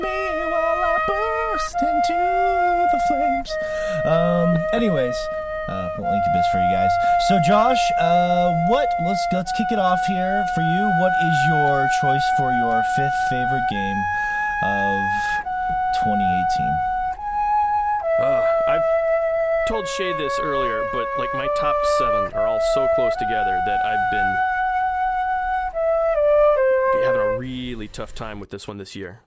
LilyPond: \new Staff \with { instrumentName = "flute" } { \time 4/4 \tempo 4 = 70 dis''2 f''2 | dis''2. f''4~ | f''2. fis''4~ | fis''1 |
gis''2 fis''2 | gis''4 e''2 cis''4~ | cis''4 d''4 e''4 fis''4~ | fis''2 e''8 d''8 c''4 | }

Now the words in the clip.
me while I burst into the flames. Um, anyways, uh, little incubus for you guys. So, Josh, uh, what? Let's let's kick it off here for you. What is your choice for your fifth favorite game of 2018? Uh, I've told Shay this earlier, but like my top seven are all so close together that I've been having a really tough time with this one this year.